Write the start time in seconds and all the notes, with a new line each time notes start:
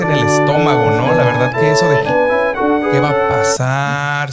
0.00 D3 D4 F#4 D5
0.51 D4 A4 F#5
0.77 C#4
1.02 B3 B4 G#5
1.52 A3 E4 C#5 A5
2.03 B3 D4 B4 G#5
2.28 C#4 E4
2.54 F#4 A4 F#5
2.60 D4
2.81 G#4 B4
3.06 C#4 A4 C#5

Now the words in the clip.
en el estómago, ¿no? La verdad que eso de qué va a pasar,